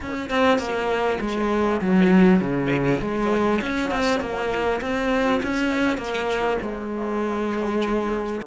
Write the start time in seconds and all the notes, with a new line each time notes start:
0.01 C#4
0.29 C4
0.58 A#3
1.21 G#3
1.81 F#3
2.40 C#3
3.00 G#3
3.61 C#4
3.90 C4
4.20 A#3
4.81 C4
5.42 C#4
5.97 A#3
6.61 G#3